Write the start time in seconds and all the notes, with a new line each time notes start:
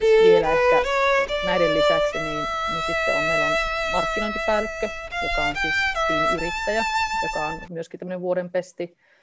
0.00 A4
0.44 B4
0.84 C#5
1.28 D5
2.12 E5
5.11 F5
5.54 G5
5.95 E5
6.37 A5